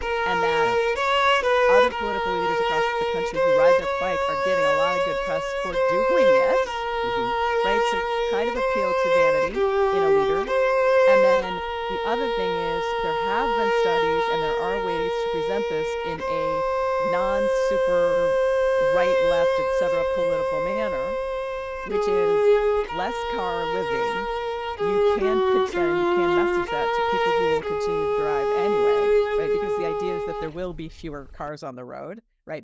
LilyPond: \new Staff \with { instrumentName = "violin" } { \time 4/4 \tempo 4 = 63 ais'4 cis''8 b'8 ais'4. c''8 | cis''2 c''4 ais'4~ | ais'4 c''4 g'4 c''4 | ais'1~ |
ais'4 c''2.~ | c''2. gis'4 | ais'2 gis'8 fis'8 f'4 | ais'4 gis'2. | }